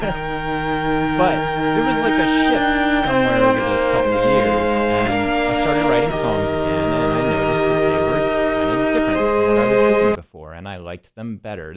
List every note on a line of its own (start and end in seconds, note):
0.00 2.04 D#3
0.00 5.07 D#4
0.00 3.06 A#4
0.00 4.07 G5
2.04 2.54 D#4
2.54 3.04 D4
3.06 3.56 C4
3.06 5.09 C5
3.58 4.04 A#3
4.04 5.05 G#3
4.11 6.09 F5
5.07 6.09 A#3
5.07 6.08 D4
5.07 9.12 A#4
6.09 8.15 D#3
6.09 9.14 G4
6.09 10.15 D#5
8.17 9.18 D#4
9.12 10.15 G#4
9.12 10.14 C5
9.18 10.15 G#3